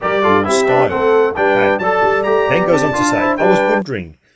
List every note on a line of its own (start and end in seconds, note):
0.00 0.47 G3
0.00 0.22 G4
0.00 0.23 A#4
0.00 0.45 D5
0.22 0.44 F4
0.22 0.45 A4
0.44 0.68 C4
0.44 0.66 E4
0.44 0.90 G4
0.44 0.89 E5
0.67 0.91 B3
0.67 0.89 D4
0.89 1.36 A3
0.89 1.34 C4
0.89 1.36 A4
0.89 1.34 F#5
1.35 1.78 G3
1.35 1.81 D4
1.35 1.79 B4
1.35 1.78 G5
1.78 2.01 F#3
1.78 2.24 A4
1.78 3.14 D5
1.78 2.23 A5
2.03 2.25 G3
2.23 2.48 A3
2.23 2.92 G4
2.23 2.68 A#5
2.48 2.69 B3
2.69 2.91 C4
2.69 3.36 A5
2.93 3.38 D4
2.93 3.15 F4
3.16 3.39 E4
3.16 3.38 C5
3.36 3.82 G3
3.36 3.82 D4
3.36 3.82 B4
3.36 3.81 G5